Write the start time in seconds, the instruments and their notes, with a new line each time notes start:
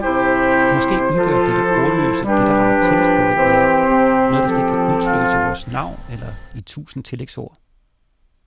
0.00 bassoon C3, clarinet E4, oboe G4, flute C5
1.13 bassoon F3, clarinet F4, oboe A4
1.68 clarinet E4
2.22 bassoon G3, clarinet D4, oboe G4, flute B4
2.79 bassoon F3
3.34 bassoon E3, clarinet C4, flute C5
3.87 bassoon C3
4.47 bassoon F3, flute A4
5.03 oboe F4